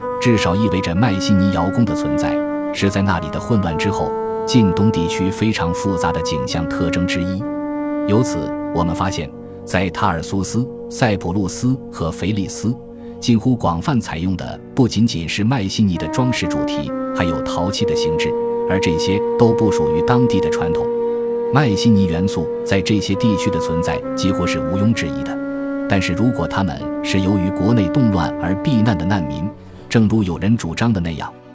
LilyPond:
\new Staff \with { instrumentName = "bassoon" } { \time 4/4 \tempo 4 = 65 b4 cis'4 d'4 gis4 | a2 b4 cis'4 | d'2 ais2~ | ais1~ |
ais4~ ais16 dis'8 d'8 c'4 ais8.~ | ais1~ | ais4 b4 c'4 cis'4~ | cis'4 d'2. | }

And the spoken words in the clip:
至少意味着迈锡尼窑工的存在是在那里的混乱之后，近东地区非常复杂的景象特征之一。由此，我们发现，在塔尔苏斯、塞浦路斯和腓力斯，近乎广泛采用的不仅仅是迈锡尼的装饰主题，还有陶器的形制，而这些都不属于当地的传统。迈锡尼元素在这些地区的存在几乎是毋庸置疑的。但是如果他们是由于国内动乱而避难的难民，正如有人主张的那样，